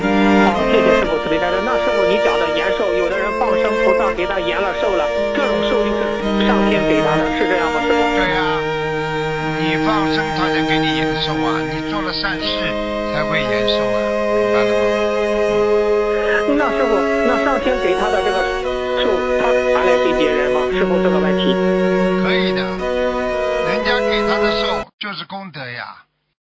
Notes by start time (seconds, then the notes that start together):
0.00 G3 D4 A#4 F5
0.52 A3 C4 C5 D#5
1.03 A#3 F4 A#4 D5
3.10 A3 C5
4.15 A#3 A#4 D5
5.16 G#3
6.21 G3 D#4 D#5
6.75 D#3
7.24 A#3 F5
7.78 D4
8.26 D#3 D#4 G5
12.39 G#3 C5 D#5
13.44 G#4
16.56 C#4 C#5 E5
17.61 A#3 F#4 F#5
18.62 B3 B4 D#5
20.71 F#3 A#4 C#5
22.78 B3 B4 D#5
23.29 A#3
23.82 G#3 G#4 E5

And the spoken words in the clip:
好，谢谢师傅特别开示。那师傅，你讲的延寿，有的人放生，菩萨给他延了寿了，这种寿就是上天给他的，是这样吗？师傅？对呀、你放生他才给你延寿啊，你做了善事才会延寿啊，明白了吗？嗯，那师傅，那上天给他的这个寿，他拿来给别人吗？师傅，这个问题。可以的，人家给他的寿就是功德呀，